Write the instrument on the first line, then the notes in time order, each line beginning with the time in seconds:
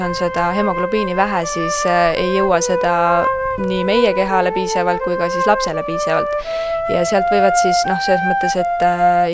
flute
0.00 C5
1.42 D5
2.14 C5
2.50 B4
2.85 C5
3.57 B4
4.29 A4
4.99 C5
5.71 D5
6.44 E5
7.14 F5
7.83 G5
8.56 F5